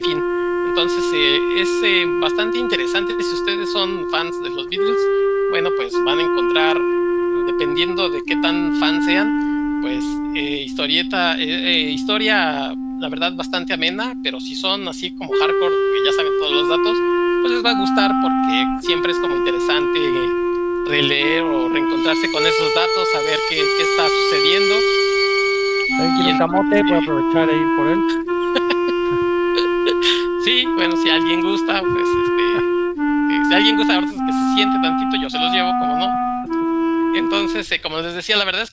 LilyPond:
\new Staff \with { instrumentName = "clarinet" } { \time 4/4 \tempo 4 = 51 f'1 | g'4 f'2 d'4~ | d'4 c'2.~ | c'4 g'4 f'4 c'4 |
f'2 e'4 a'4 | g'2 c'8 d'8 e'4 | f'2 e'4 f'4 | d'4 c'4 b4 e'4 | }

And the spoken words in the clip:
fin. Entonces eh, es eh, bastante interesante. Si ustedes son fans de los Beatles, bueno, pues van a encontrar, dependiendo de qué tan fans sean, pues eh, historieta, eh, eh, historia, la verdad, bastante amena, pero si son así como hardcore, que ya saben todos los datos, pues les va a gustar porque siempre es como interesante releer o reencontrarse con esos datos, saber qué, qué está sucediendo. ¿Alguien quiere un camote? Puedo aprovechar e ir por él. sí, bueno, si alguien gusta, pues este, que si alguien gusta, que se siente tantito, yo se los llevo, como no. Entonces, eh, como les decía, la verdad es